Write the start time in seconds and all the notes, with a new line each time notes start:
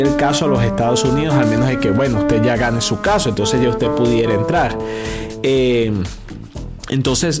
0.00 D4
0.43 G3
0.83 A3
1.26 D4
1.69 C#4
2.12 D4
2.54 G#3
3.38 A3
3.80 D3
4.22 E3
4.63 A2